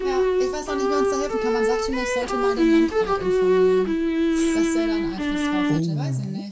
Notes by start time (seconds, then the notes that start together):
0.00 F#4
0.66 G4
1.29 A4
1.92 B4
2.28 G4
2.57 E4
2.91 A4
3.06 G4
3.20 F#4
3.85 E4
5.18 D4